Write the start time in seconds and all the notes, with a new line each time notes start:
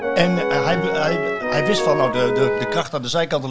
0.00 A#3 C#4 C#5 F#5
0.34 G#3 B4
0.69 F#3 A#4
1.04 G#4 E5
1.40 B3 D#4 F#4 D#5
1.77 A#3 C#5
2.12 G#3 G#4 B4